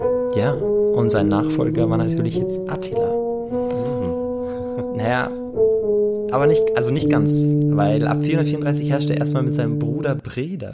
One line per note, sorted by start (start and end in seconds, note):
0.00 0.57 B3
0.60 1.17 G#3
1.17 1.72 D#3
1.72 2.31 E3
2.34 2.91 F#3
2.91 3.50 A#3
3.50 5.53 B3
5.55 5.81 A3
5.81 6.38 G#3
6.38 6.97 A3
6.99 10.19 D3